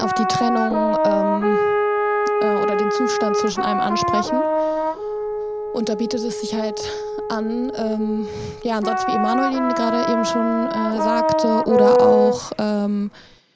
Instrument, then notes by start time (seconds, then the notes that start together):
trombone
0.00 F#4
0.72 D#4
1.41 G#4
3.56 F#4
3.89 F4
4.25 D#4
4.96 G#4
8.82 F#4
9.53 E4
10.97 D#4
11.67 B3